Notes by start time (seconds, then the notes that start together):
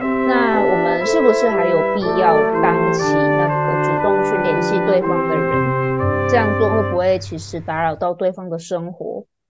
0.00 C4 G4 E5
0.51 B3 D4
0.99 A3 E4 C5
1.49 G3 B4
2.01 F#3 A3 A4 D5
2.50 E3 G4 C5
2.98 D3 D4 D5
3.49 F#4 C5
3.99 G3 G4 B4
4.52 F3
5.00 E3 C4 C5
5.52 C3
5.99 G2 D5